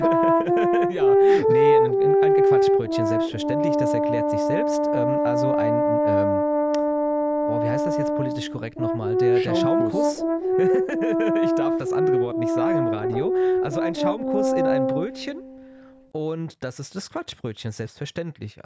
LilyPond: \new Staff \with { instrumentName = "horn" } { \time 4/4 \tempo 4 = 127 e'4 f'4 g'4 a'4 | g'2 e'4 d'4~ | d'1~ | d'1~ |
d'2~ d'8 e'8 fis'4 | e'4 d'8 e'8 fis'4 e'4~ | e'4 fis'4 e'4. fis'16 g'16 | fis'4 e'8 d'8 c'2 | }